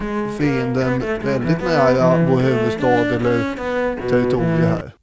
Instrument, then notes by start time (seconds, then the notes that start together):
cello
0.00 G#3
0.41 A#3
0.82 B3
1.01 A3
1.21 G#3
1.44 E3
1.59 B3
1.99 E3
2.41 A3
2.79 D4
3.23 C#4
3.57 B3
4.00 B2
4.37 E3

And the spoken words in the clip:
fienden väldigt nära vår huvudstad eller territorium här.